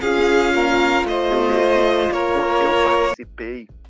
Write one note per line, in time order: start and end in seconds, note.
0.00 1.04 C#4
0.00 3.14 F4
0.00 0.53 G#4
0.00 1.05 F5
0.54 1.07 A#4
1.04 2.09 A3
1.04 2.13 C5
1.04 2.11 D#5
2.11 3.14 A#3
2.11 3.14 A#4
2.11 3.14 C#5